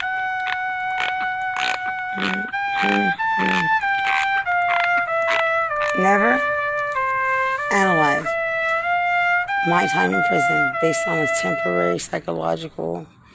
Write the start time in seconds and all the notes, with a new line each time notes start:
0.00 F#5
2.51 G5
3.18 A5
3.81 G5
4.45 F5
5.06 E5
5.69 D5
6.94 C5
7.57 D5
8.24 E5
8.82 F5
9.47 G5
10.11 F5
10.73 E5